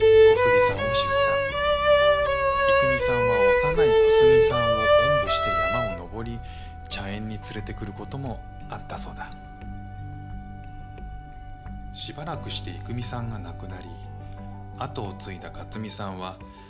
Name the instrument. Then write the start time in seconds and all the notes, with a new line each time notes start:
violin
0.00 A4
0.36 B4
0.77 C#5
1.52 D5
2.26 C#5
2.99 B4
3.76 A4
4.50 D5
5.26 E5
6.00 F#5